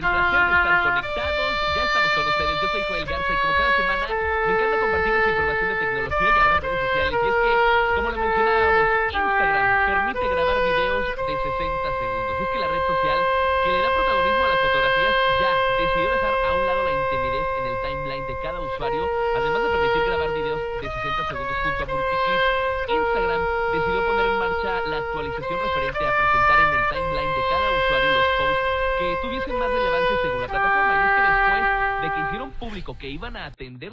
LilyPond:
\new Staff \with { instrumentName = "oboe" } { \time 4/4 \tempo 4 = 59 f'4 d''2 cis''4 | a'2 d''8 c''8 ais'4 | a'4 g'4 b'4 c''4~ | c''1~ |
c''2~ c''8 ais'4.~ | ais'8 dis''8 cis''8 c''4 ais'4.~ | ais'4 c''8 d''4 c''4.~ | c''4 b'4 g'2 | }